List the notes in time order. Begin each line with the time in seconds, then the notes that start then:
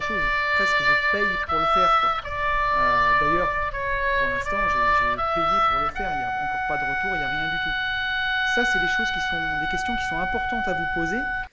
0.00 D5
1.47 E5
2.24 D5
3.72 C#5
4.44 D5
5.17 E5
5.94 F#5